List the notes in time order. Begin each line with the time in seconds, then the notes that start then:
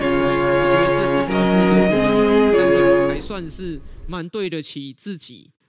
0.00 C#3 C#4 F4 C#5
1.27 F#3 A#4 D#5
1.90 G#3 C4 G#4
2.52 C#3 F4 C#5